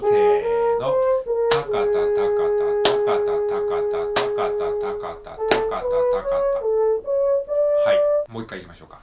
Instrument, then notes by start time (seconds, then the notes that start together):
horn
0.02 G#4
0.41 A#4
0.84 C5
1.26 A#4
1.65 G#4
5.37 A4
5.81 B4
6.22 C#5
6.61 A4
7.04 C#5
7.47 D5